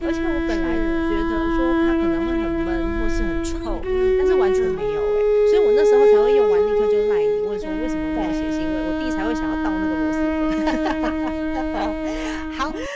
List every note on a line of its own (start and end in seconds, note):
0.01 3.82 E4
3.84 4.77 F#4
4.77 7.61 G#4
7.61 12.85 D#4